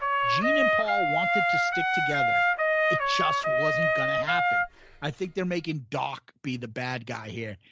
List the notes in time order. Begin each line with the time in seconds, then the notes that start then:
0.00 C#5
0.41 D#5
0.87 F5
1.72 F#5
2.13 F5
2.57 D#5
2.99 C#5
3.43 D#5
4.26 F5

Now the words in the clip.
Gene and Paul wanted to stick together. It just wasn't going to happen. I think they're making Doc be the bad guy here